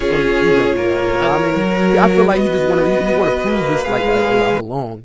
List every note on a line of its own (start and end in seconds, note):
0.00 0.76 C#4
0.00 1.53 F4
0.00 0.75 G#4
0.00 2.31 C#5
0.76 1.53 A#3
0.76 2.30 A#4
1.54 2.31 F#3
1.54 3.84 F#4
2.31 3.47 B3
2.31 4.61 B4
2.31 3.83 D#5
3.48 3.86 A#3
3.83 4.61 G#3
3.83 4.61 G#4
3.83 4.60 F5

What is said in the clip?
Oh, He's definitely out there. But I- I, mean, he, I feel like he just want to he, he want to prove it's like, like oh I belong.